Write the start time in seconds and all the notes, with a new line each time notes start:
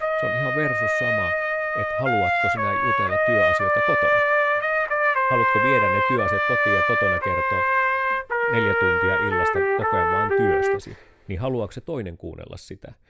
0.00 D#5
2.05 F5
2.57 C#5
3.08 D#5
3.59 D5
4.61 D#5
4.89 D5
5.15 C5
6.17 D5
7.21 C5
8.29 A#4
9.31 A4
9.55 G4
9.82 A4
10.30 G4